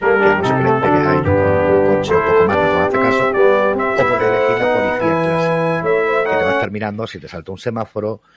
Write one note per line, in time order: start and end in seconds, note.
0.01 0.42 G3
0.01 0.18 A#3
0.01 0.20 A4
0.01 0.42 A#4
0.18 0.39 D4
0.18 0.83 G4
0.42 0.84 C3
0.42 0.61 D#4
0.42 1.24 A4
0.61 0.82 A3
0.84 1.23 D3
0.84 1.04 D4
0.84 1.25 F#4
1.04 1.24 C4
1.23 1.65 G2
1.23 2.07 B3
1.23 2.07 D4
1.23 2.07 G4
1.66 2.07 G3
2.07 2.49 A3
2.07 2.51 E4
2.07 2.48 A4
2.07 2.47 C5
2.47 2.92 B3
2.47 2.91 D4
2.47 4.14 G4
2.47 2.89 D5
2.91 3.33 C4
2.91 3.34 C4
2.91 3.33 E5
3.33 3.73 G3
3.33 3.76 B3
3.33 3.74 D5
3.73 3.94 C4
3.73 3.96 C4
3.73 4.19 E5
3.97 4.18 B3
3.97 4.60 E4
4.16 4.59 A3
4.16 4.57 C5
4.16 5.00 F#5
4.57 5.00 B3
4.57 4.99 D#4
4.57 5.82 B4
4.99 5.81 E3
4.99 6.24 E4
4.99 5.84 G#5
5.81 6.65 A3
5.81 6.03 C#5
5.81 6.25 E5
6.06 6.25 C5
6.25 6.44 D#4
6.25 6.65 C#5
6.25 6.65 F#5
6.44 6.65 C#4